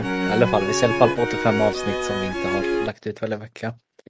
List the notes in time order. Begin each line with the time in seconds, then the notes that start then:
0.00 F#3 C#4 A#4 F#5
0.31 F#4
0.40 B4 G#5
0.59 C#3 C#5
0.87 F4
1.01 B4
1.16 D#4 F#4 A#4 F#5
1.45 C#4
1.72 B3 D#5 G#5
2.32 C#4 F4 C#5
2.59 G#4